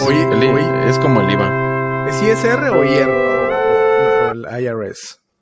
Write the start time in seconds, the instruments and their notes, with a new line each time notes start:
0.00 tuba C3, trombone E4, horn G4, trumpet C5
2.70 tuba C4, trombone G4, horn C5, trumpet E5
3.12 tuba B3
3.49 tuba A3, trombone A4, trumpet F#5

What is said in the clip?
es como el IVA. ¿Es ISR o, IR, o, el IRS?